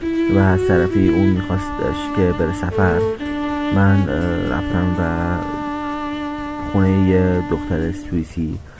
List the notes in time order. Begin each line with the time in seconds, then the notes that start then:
0.01 E4
0.46 F#4
0.90 E4
1.35 D4
2.70 A3
3.19 D4
3.86 C#4
4.07 D4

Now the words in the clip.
و از طرفی اون میخواستش که بره سفر من رفتم و خونه یه دختر سوئیسی